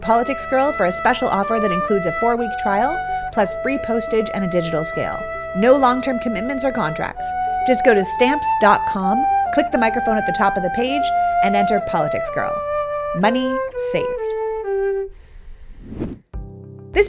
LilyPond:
\new Staff \with { instrumentName = "flute" } { \time 4/4 \tempo 4 = 127 e''2. d''4 | e''4 fis''2 e''4~ | e''1~ | e''2. fis''4~ |
fis''4 a''2 g''4 | f''8 g''2~ g''8 f''4~ | f''4 e''4 d''2 | c''4 b'4 a'4 g'4 | }